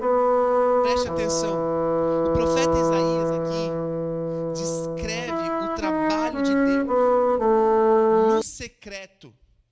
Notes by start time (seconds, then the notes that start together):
0.00 B3
1.06 E3
5.26 E4
5.81 D#4
6.32 C#4
6.87 B3
7.38 A3